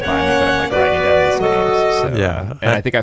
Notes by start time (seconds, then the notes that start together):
0.00 A#3 C#4 C#5 F#5
0.70 B3 F#4 B4 D5
1.37 F#3 A4 D#5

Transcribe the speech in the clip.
by me. But I'm like writing down these names, so Yeah, uh, and I, I- think I